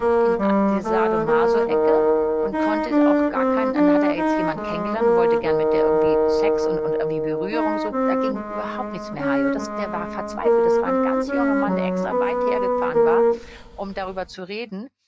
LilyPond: \new Staff \with { instrumentName = "bassoon" } { \time 4/4 \tempo 4 = 144 ais4 g4 a4 ais4 | dis2 dis'4 d'4 | c'4 d'4 dis'4 gis4 | ais4 dis2.~ |
dis2 dis'4 c'4 | gis2 cis'4 gis4~ | gis4 ais4 c'4 cis'4 | fis4 b2 ais4 | }